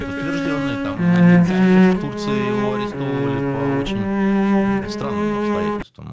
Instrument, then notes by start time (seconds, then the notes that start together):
cello
0.00 C#4
0.97 F3
1.47 F#3
1.95 G#3
2.93 C#3
3.85 G3
4.83 G#3